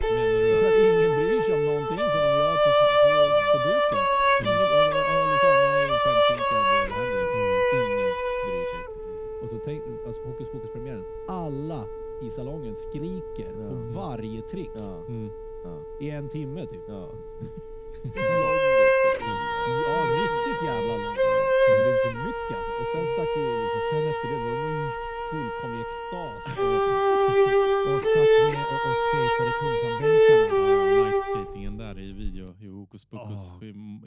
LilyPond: \new Staff \with { instrumentName = "violin" } { \time 4/4 \tempo 4 = 61 a'2 d''2 | cis''8 d''8 cis''4 d''8 cis''8 b'4~ | b'4 a'2.~ | a'1~ |
a'2~ a'8 c''4 ais'8~ | ais'4. c''4 ais'4.~ | ais'2. g'4~ | g'8 a'8 ais'4. a'8 g'4 | }